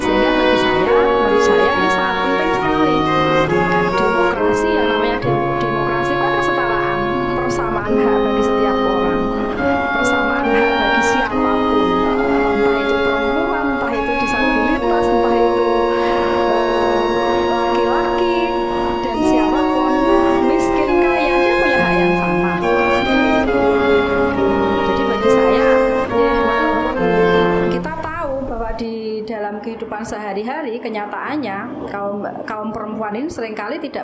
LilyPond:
<<
  \new Staff \with { instrumentName = "oboe" } { \time 4/4 \tempo 4 = 69 b'4 cis''2 dis''4 | gis'8 ais'8 c''4 cis''2~ | cis''4 dis''2 f''4 | g''4 dis''4 f''2 |
gis''4 ais''2.~ | ais''1 | gis''2 g''4 f''4 | dis''2 cis''4 c''4 | }
  \new Staff \with { instrumentName = "violin" } { \time 4/4 fis'4. gis'8 ais'4. c''8 | cis''4 gis'2.~ | gis'1 | ais'4 gis'2. |
cis''1~ | cis''2 dis''8 cis''4 c''8~ | c''2 cis''8 dis''8 gis'4 | ais'4 c''4 ais'4 a'4 | }
  \new Staff \with { instrumentName = "saxophone" } { \time 4/4 dis'4 cis'4 fis'2 | gis'8 fis'16 f'16 dis'4 f'2~ | f'4 c'2 cis'4~ | cis'4 dis'4 cis'2~ |
cis'8 dis'8 f'2.~ | f'2 fis'4 g'4 | f'2~ f'8 dis'8 cis'4~ | cis'4 c'4 cis'8 dis'8 f'4 | }
  \new Staff \with { instrumentName = "tuba" } { \time 4/4 b4 ais4 fis4 dis4 | f8 fis8 gis4 cis2~ | cis4 gis2 cis'8 b8 | ais4 c'4 cis'2~ |
cis'8 c'8 ais2.~ | ais2 dis'4 e'4 | f'4 f4 ais8 c'8 cis'4 | g4 a4 ais4 f4 | }
>>